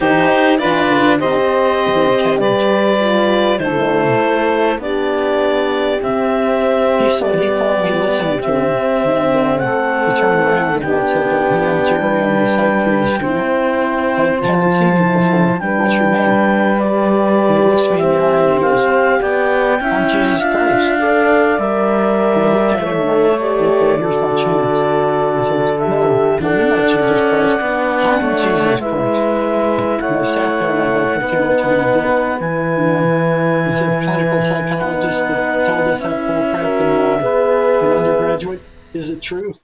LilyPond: <<
  \new Staff \with { instrumentName = "clarinet" } { \time 4/4 \tempo 4 = 50 c''8 d''8 dis''4 d''4 c''4 | d''4 e''4 d''4 e''4 | fis''4 g''2. | a''4 g''4 d''4 e''8 f''8 |
g''4 f''4 e''4. d''8~ | d''4. e''8 fis''2 | e''4 fis''2 gis''4~ | gis''4 fis''4 e''2 | }
  \new Staff \with { instrumentName = "saxophone" } { \time 4/4 g'8 b'8 c''4 b'4 a'4 | g'1 | a'4 g'4 b'4 c''4~ | c''4 b'2 c''4 |
d''8 e''4 d''4. cis''4 | a'2 d''4. cis''8 | b'4 cis''4 b'2~ | b'2~ b'8 ais'8 b'4 | }
  \new Staff \with { instrumentName = "horn" } { \time 4/4 dis'8 f'8 g'4. f'8 e'4 | d'4 c'4 g4 c'4~ | c'4 d'2 e'4 | f'8 e'8 d'4 g'2~ |
g'8 e'8 f'8 a'8 ais'4 a'8 g'8 | fis'4. g'8 a'4 d'4 | e'2 dis'4 e'4~ | e'4 dis'4 e'8 fis'8 gis'4 | }
  \new Staff \with { instrumentName = "cello" } { \time 4/4 dis'8 d'8 c'4 g4 a4 | b4 c'4 b4 c'4 | a4 b4 g4 c'4 | f4 g2 c'4 |
b8 cis'8 d'4 g4 a4 | d2 d'8 cis'8 b8 a8 | gis4 a4 b4 e4~ | e4 b4 cis'4 b4 | }
>>